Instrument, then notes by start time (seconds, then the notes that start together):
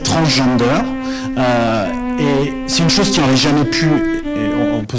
viola
0.00 C4
1.83 B3
2.44 C4
3.63 E4
4.23 D4